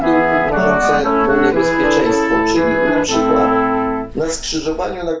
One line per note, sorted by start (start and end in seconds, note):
0.00 0.51 E3
0.00 0.52 B3
0.00 0.52 G#4
0.00 0.51 E5
0.51 0.78 F#3
0.51 0.78 A3
0.51 1.03 F#4
0.51 1.02 D5
0.78 1.02 G#3
0.78 1.01 B3
1.01 1.52 A3
1.01 1.26 C#4
1.01 1.27 E4
1.01 1.51 C#5
1.27 1.52 D4
1.27 1.53 F#4
1.51 1.78 E3
1.51 2.79 E4
1.51 2.04 G#4
1.51 2.02 B4
1.81 2.05 D3
2.04 2.30 C#3
2.04 2.54 A4
2.04 2.55 A4
2.30 2.55 A2
2.54 3.06 E3
2.54 3.05 G#4
2.54 3.06 B4
2.81 3.06 D4
3.06 4.09 A2
3.06 4.08 C4
3.06 4.11 E4
3.06 4.08 A4